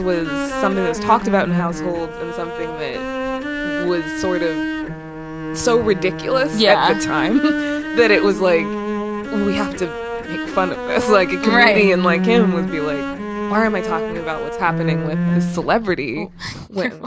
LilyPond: \new Staff \with { instrumentName = "cello" } { \time 4/4 \tempo 4 = 123 dis'8 cis'8 c'8 ais8 gis8 g8 f8 dis8 | ais2 c'4 d'4 | dis'2 dis2~ | dis2 dis'4 d'4 |
dis'4 gis2 cis'4 | ais4 dis'8 cis'8 b4 cis'4 | fis2 cis'4 gis4 | a4 ais4 e4 f4 | }